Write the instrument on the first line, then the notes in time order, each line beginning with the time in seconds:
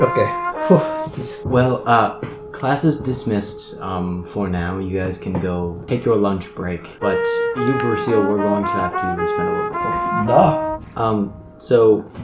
trombone
0.00 F4
0.55 D#4
1.08 G#4
7.01 A#4
7.56 G#4
8.08 C#4
8.37 D#4
8.62 F4
8.92 F#4
9.17 G#4
9.73 F4
10.26 D#4